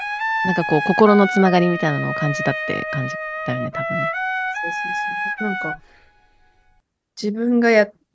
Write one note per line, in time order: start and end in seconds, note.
0.00 0.19 G#5
0.19 0.60 A5
0.60 1.01 G#5
1.05 1.44 F#5
1.44 3.72 D#5
3.73 4.13 E5
4.13 4.54 F#5
4.54 5.37 G#5
5.37 5.78 F#5